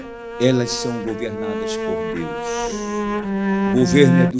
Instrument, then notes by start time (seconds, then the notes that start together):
cello
0.00 A#3
1.09 A3
2.17 A#3
2.70 G#3
3.23 G3
3.79 F3